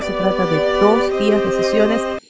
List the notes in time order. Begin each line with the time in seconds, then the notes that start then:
0.00 B3 G4 D5
1.09 C4 C5 D#5